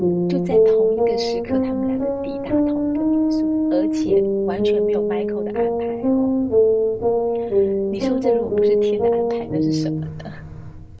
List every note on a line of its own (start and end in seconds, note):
0.00 0.49 F3
0.50 0.97 A3
0.97 1.46 A#3
1.49 1.98 C4
1.99 2.48 C#4
2.49 2.94 D4
2.94 4.05 D#4
4.08 4.56 G3
4.56 5.54 G#3
5.54 6.02 A#3
6.02 6.50 C4
6.50 6.99 A3
7.01 7.50 A#3
7.50 7.99 G3
8.00 8.23 C4
8.23 8.48 A#3
8.49 8.99 G#3
8.99 9.48 A#3
9.50 9.99 D#3